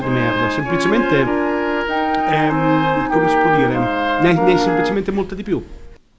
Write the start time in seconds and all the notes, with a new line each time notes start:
0.00 G#3 D#4 C5 G#5
0.63 C#4 F4 C#5
0.93 C5
1.23 D4 A#4
1.86 D#4 G5
2.47 C4 C5 G#5
3.09 A#3 G4 G5
3.72 G#3 C5 F5
4.34 A#3 D4 A#4
4.65 G#4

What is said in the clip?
di merda, semplicemente è, mh, come si può dire, ne è, ne è semplicemente molta di più.